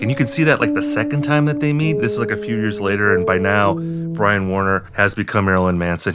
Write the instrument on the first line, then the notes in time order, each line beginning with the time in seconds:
tuba
0.00 C#4
0.58 D4
1.82 G#3
3.05 A3
3.62 E3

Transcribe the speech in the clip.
And you can see that like the second time that they meet. This is like a few years later. And by now, Brian Warner has become Marilyn Manson.